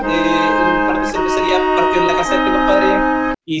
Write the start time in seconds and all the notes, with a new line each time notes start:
0.00 G#3 D#4 C5 G#5
1.12 D#4 F#4 D#5 A#5
2.24 C4 D#4 G#5